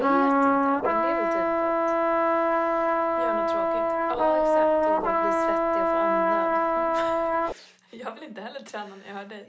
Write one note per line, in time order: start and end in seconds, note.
0.00 0.83 C#4
0.85 4.18 E4
4.18 5.02 D#4
5.05 7.52 E4